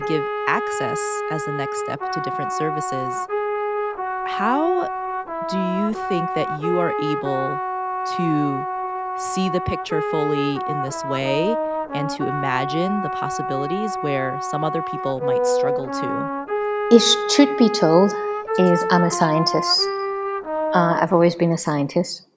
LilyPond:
\new Staff \with { instrumentName = "trombone" } { \time 4/4 \tempo 4 = 91 gis'2. fis'4~ | fis'4 gis'4 fis'2 | e'4 fis'4 gis'4 fis'4~ | fis'2. gis'4 |
fis'8 e'8 dis'4 cis'8 fis'4.~ | fis'2. b4 | cis'4 gis'2. | a'4 f'4 g'4 dis'4 | }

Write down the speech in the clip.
give access as the next step to different services. How do you think that you are able to see the picture fully in this way and to imagine the possibilities where some other people might struggle to? It should be told is I'm a scientist. Uh, I've always been a scientist,